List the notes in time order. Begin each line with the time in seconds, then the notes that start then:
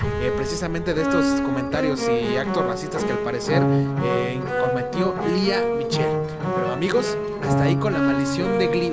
0.01 G#3
0.97 C#4
1.72 C4
1.97 A#3
2.23 G#3
2.46 F#3
2.99 G#3
3.49 C#3
3.97 F#3
4.47 B3
4.93 F#3
5.21 G#3
5.44 A#3
5.92 D#3
6.43 F#3
6.94 G#3
7.44 C#3
7.90 C#4
8.43 A#3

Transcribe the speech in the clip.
Eh, precisamente de estos comentarios y actos racistas que al parecer eh, cometió Lia Michelle. Pero amigos, hasta ahí con la maldición de Glee.